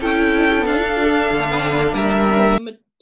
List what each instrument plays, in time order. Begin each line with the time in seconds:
0.00 cello C#4, viola E4, violin A4 G5
0.65 cello D4, viola D4, violin F5
1.31 cello D3
1.93 cello G3, violin A#4 E5